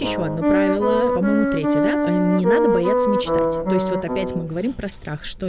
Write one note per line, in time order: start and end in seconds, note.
0.00 0.40 G#2
0.40 0.79 D4
0.79 1.20 B3
1.20 1.61 C#4
1.61 2.42 D4
2.43 2.82 A#3
2.82 3.22 B3
3.25 3.64 E3
3.64 4.04 F#3
4.04 4.45 B2